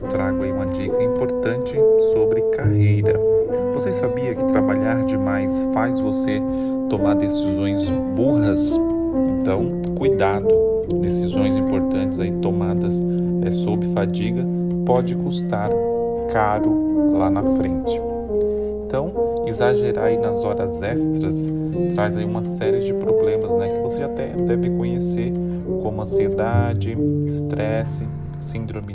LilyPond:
\new Staff \with { instrumentName = "tuba" } { \time 4/4 \tempo 4 = 69 c'4 b4 a4 gis,8 a8 | b4 c'2. | d'4 c'8 d'8 e'8 c'8 f8 g8 | a8 f8 c'4 f2~ |
f2 ais4 dis'8 d'8 | c'8 ais8 gis4 ais8 gis8 ais4 | dis4 f4 g8 a8 ais4 | f4. fis8 g8 g,8 d4 | }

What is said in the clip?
trago aí uma dica importante sobre carreira. Você sabia que trabalhar demais faz você tomar decisões burras? Então, cuidado. Decisões importantes aí tomadas é, sob fadiga pode custar caro lá na frente. Então, exagerar aí nas horas extras traz aí uma série de problemas, né, que você até deve conhecer, como ansiedade, estresse, síndrome